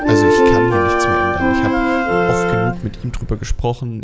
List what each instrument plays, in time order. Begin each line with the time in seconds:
0.00 tuba D4, clarinet F4 A5
0.06 viola A4
0.37 tuba C4
0.69 tuba A#3, viola D5, clarinet G5
1.37 tuba C4, clarinet E4, viola C5
1.71 clarinet F5
2.04 tuba F3, clarinet A4